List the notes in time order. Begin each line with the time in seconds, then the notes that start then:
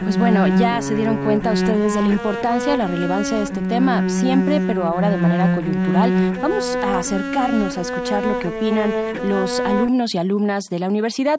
0.00 F#3
0.70 C#3
1.42 F#3
1.74 G#3
2.14 A#3
2.45 B3
2.82 C#4
3.50 F#3
4.91 F3
5.64 F#3
6.35 B3
7.04 C#4
7.74 B3
8.44 A3
9.17 B3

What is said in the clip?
Pues bueno, ya se dieron cuenta ustedes de la importancia, la relevancia de este tema, siempre, pero ahora de manera coyuntural. Vamos a acercarnos a escuchar lo que opinan los alumnos y alumnas de la universidad.